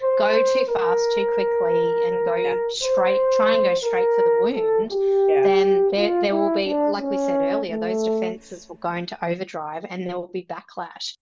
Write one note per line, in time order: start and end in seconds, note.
0.00 0.68 C5
0.68 2.77 A#4
2.80 3.82 C5
3.82 4.52 A#4
4.53 4.87 A4
4.90 5.95 G4
5.97 6.28 F4
6.28 6.63 E4
6.64 6.95 D4
6.95 7.65 C#4
7.68 8.38 A3